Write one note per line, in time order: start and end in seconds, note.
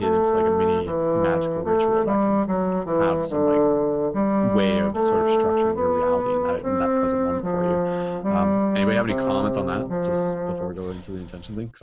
0.00 0.82 A3
0.86 1.64 E3
1.64 2.05 A3
2.05 2.46 G3
2.47 2.85 F#3
2.85 3.26 E3
3.30 4.12 D3
4.13 4.93 G3
4.93 5.74 A3
5.74 6.56 B3
6.62 7.42 C4
7.42 8.22 F3
8.22 9.04 G3
9.06 9.88 C3
9.89 10.71 F3